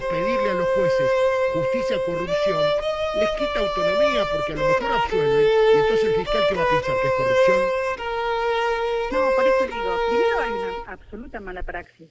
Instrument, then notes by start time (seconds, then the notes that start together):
violin
0.00 C5
2.27 D5
2.81 D#5
3.38 D5
4.56 C5
4.80 A#4
5.10 A4
6.25 D5
6.55 B4
6.82 C5
7.97 A#4
9.10 C5
9.70 A#4